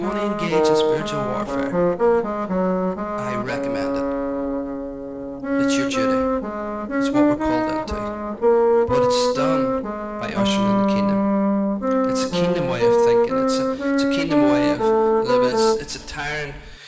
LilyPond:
\new Staff \with { instrumentName = "bassoon" } { \time 4/4 \tempo 4 = 122 gis4 dis4 gis4 cis8 f8 | ais8 gis8 fis4 gis4 cis4~ | cis2. cis'4 | c'4 gis4 cis'8 d'8 dis'4 |
gis4 ais4 b4 c'4 | gis4 g2. | c'4 f4 ais4 c'4 | cis'4 d'4 a4 b8 a8 | }